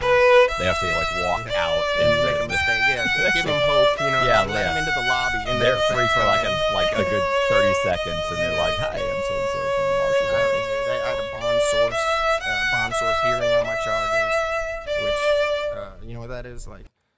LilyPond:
\new Staff \with { instrumentName = "violin" } { \time 4/4 \tempo 4 = 121 b'4 e''2 d''4~ | d''4 g''4 fis''4 d''4 | e''4 fis''2 dis''4 | e''4 dis''4 cis''2 |
dis''2 cis''2~ | cis''2. d''4 | e''4 fis''4 e''4 d''8 e''8~ | e''2 d''2 | }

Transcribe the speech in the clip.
out. They actually like walk Yeah. out and make the- a the- mistake. Yeah, they give them hope. You know, Yeah, yeah, let yeah. them into the lobby, and They're the free for like in. a like a good thirty seconds, and they're like, "Hi, I'm so and so from the marshal's I already office." knew. They, I had a bond source, uh, bond source hearing on my charges, which uh, you know what that is like.